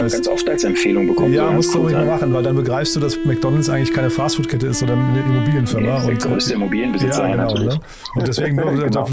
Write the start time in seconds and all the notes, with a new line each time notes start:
0.00 F4
2.80 E4
4.71 D4
5.63 B3
6.61 C#4